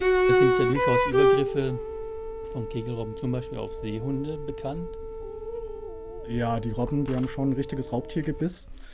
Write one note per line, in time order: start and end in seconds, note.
0.00 0.74 F#4
0.75 1.11 B4
1.12 1.46 G4
1.46 8.41 A4